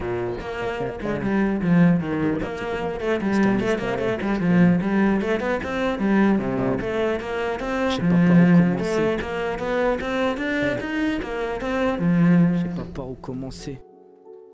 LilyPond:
\new Staff \with { instrumentName = "cello" } { \time 4/4 \tempo 4 = 150 ais,4 ais4. gis8 g4 | f4 dis4 ais4. a8 | g4 a8 ais8 a8 g8 f4 | g4 a8 b8 c'4 g4 |
c4 a4 ais4 c'4 | f2 a4 ais4 | b4 c'4 d'4 dis'4 | ais4 c'4 f2 | }